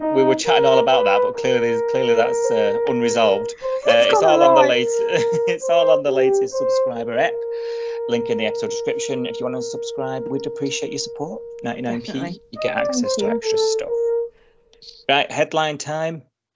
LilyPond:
\new Staff \with { instrumentName = "horn" } { \time 4/4 \tempo 4 = 134 dis'4 ais'4 b'4 ais'4~ | ais'1 | c''8 d''4 c''4 ais'4.~ | ais'8 c''4 g'4 c''4 ais'8~ |
ais'1~ | ais'1~ | ais'1 | dis''8 d''8 c''8 ais'8 a'4 ais'4 | }